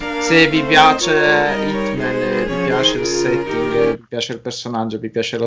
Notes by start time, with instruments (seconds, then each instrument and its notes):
0.00 cello A#3, viola D4, violin A#4 F5
0.48 cello A3, viola C4, violin C5
0.74 violin D#5
0.99 cello A#3, viola F4, violin A#4 C#5
1.24 cello G#3
1.45 cello G3, viola D#4, violin D#5
1.72 violin C#5
1.96 cello G#3, violin G#4 C5
2.23 cello G3
2.46 cello F3, viola C#4, violin C#5
2.70 cello D#3, viola D#4, violin C5
2.96 cello C#3, viola F4, violin A#4
3.45 cello D#3, viola D#4, violin G4
3.75 viola C#4